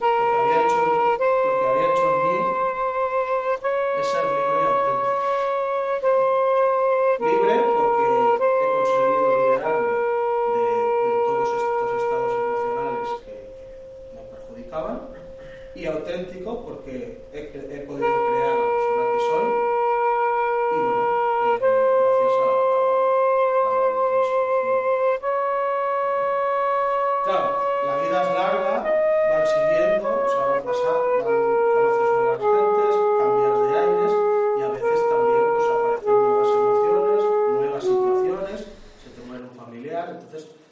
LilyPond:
\new Staff \with { instrumentName = "saxophone" } { \time 4/4 \tempo 4 = 50 ais'4 c''2 cis''4~ | cis''4 c''4 ais'4 c''4 | ais'2. c''4~ | c''2. ais'4~ |
ais'2 c''2~ | c''4 cis''2. | dis''4 cis''8 b'8 ais'4 gis'4~ | gis'4 ais'4 gis'4. fis'8 | }